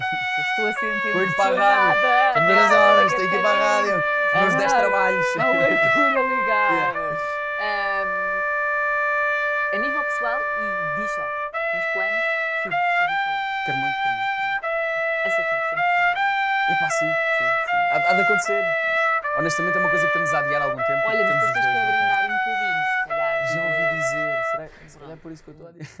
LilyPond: \new Staff \with { instrumentName = "trumpet" } { \time 4/4 \tempo 4 = 78 fis''4 cis''4 d''4 e''8 d''8 | cis''4 d''4 b'4 e''4 | c''4 d''2.~ | d''2. e''4~ |
e''8 f''8 g''2 e''4~ | e''8 f''8 g''4 e''4 f''4 | e''4 d''2 e''4 | g''4 fis''4 e''2 | }